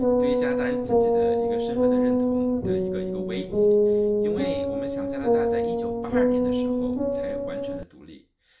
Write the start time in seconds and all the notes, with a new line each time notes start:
0.00 B3
0.89 A#3
1.75 B3
2.63 F#3
3.51 G#3
4.37 C#4
5.23 A#3
6.11 B3
6.96 C#4